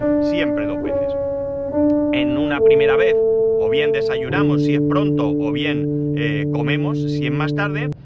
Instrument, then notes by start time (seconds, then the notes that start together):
tuba
0.00 D4
0.86 C#4
1.72 D4
2.56 A3
4.29 D3